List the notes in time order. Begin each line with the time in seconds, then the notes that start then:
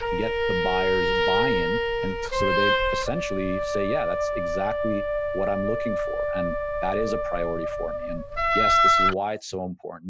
0.00 A#4
2.31 C5
3.06 D5
8.35 E5